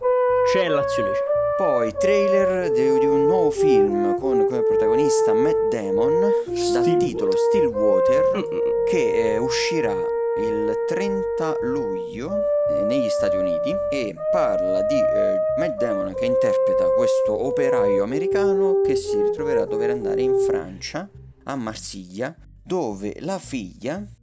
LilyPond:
\new Staff \with { instrumentName = "horn" } { \time 4/4 \tempo 4 = 93 b'4 cis''4 d''4 cis''4 | a'4. g'8 f'8 g'8 a'4~ | a'4 ais'4 f'4 ais'4 | c''4 ais'2.~ |
ais'2. d''4~ | d''2 dis''2~ | dis''8 d''8 c''2 b'4 | g'4. gis'8 ais'8 gis'8 g'4 | }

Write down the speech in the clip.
C'è, c'è l'azione c'è. Poi trailer di, di un nuovo film con come protagonista Matt Damon dal titolo Stillwater Mm-mm. che eh, uscirà il 30 luglio eh, negli Stati Uniti e parla di eh, Matt Damon che interpreta questo operaio americano che si ritroverà a dover andare in Francia, a Marsiglia, dove la figlia